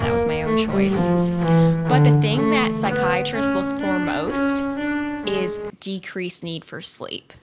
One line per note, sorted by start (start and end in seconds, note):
0.00 0.45 A#3
0.46 0.69 A3
0.70 0.94 G3
0.95 1.42 F3
1.42 1.88 E3
1.88 2.35 D3
2.37 2.84 A3
2.89 3.32 B3
3.32 3.79 C#4
3.79 4.27 D4
4.30 4.76 C#4
4.76 5.24 D4
5.24 5.70 G#3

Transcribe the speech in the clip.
That was my own choice. but the thing that psychiatrists look for most is decreased need for sleep.